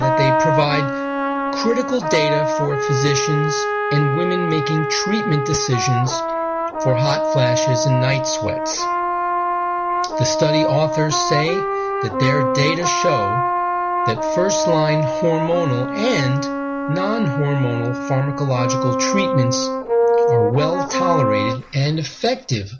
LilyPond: \new Staff \with { instrumentName = "trombone" } { \time 4/4 \tempo 4 = 89 dis'4 cis'2 dis'4 | gis'1~ | gis'8 fis'8 e'4 dis'2~ | dis'4 f'2 dis'4~ |
dis'8 f'8 g'4 c'4 f'4~ | f'4 dis'2 cis'4~ | cis'2.~ cis'8 c'8~ | c'4. ais4 c'16 cis'16 c'4 | }